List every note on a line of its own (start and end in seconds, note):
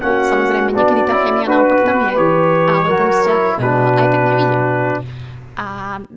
0.00 0.74 A#3
0.00 0.72 C#4
0.00 1.45 F#4
0.00 0.71 F#5
0.73 1.10 B3
0.73 1.09 D4
0.73 1.47 D5
1.10 1.45 C#4
1.10 1.46 E4
1.45 1.81 D4
1.45 2.15 F#4
1.45 2.86 B4
1.45 2.17 B4
1.83 2.16 B3
2.15 2.87 E3
2.15 2.86 G4
2.15 3.60 C#5
2.86 3.58 F#3
2.86 3.25 F#4
2.86 3.58 A#4
3.26 3.61 E4
3.58 5.01 B2
3.58 5.05 D4
3.58 5.04 F#4
3.58 5.03 B4